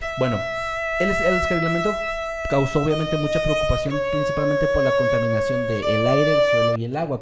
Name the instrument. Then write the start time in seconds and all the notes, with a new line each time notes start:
violin
0.01 E5
2.89 D#5
3.90 C#5
5.82 D5